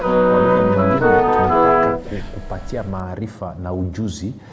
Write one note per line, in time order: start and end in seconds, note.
0.00 0.74 B2
0.00 1.00 F#3
0.00 0.76 D#4
0.00 0.99 B4
0.74 0.98 C#3
0.74 1.00 E4
0.99 1.24 D#3
0.99 2.00 B3
0.99 1.21 F#4
0.99 1.47 A4
1.21 1.49 B2
1.21 1.46 D#4
1.47 2.00 E3
1.47 1.98 E4
1.47 1.97 G#4